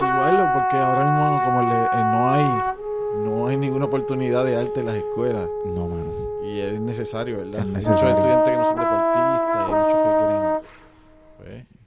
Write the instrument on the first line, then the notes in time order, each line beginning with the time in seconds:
trombone
0.00 F#4
2.75 G#4
7.84 D#4
8.76 E4
9.70 D#4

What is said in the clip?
Igual porque ahora mismo como le- eh, no hay no hay ninguna oportunidad de arte en las escuelas No, mano. y es necesario, ¿verdad? Es Hay necesario. muchos estudiantes que no son deportistas y hay muchos que quieren pues,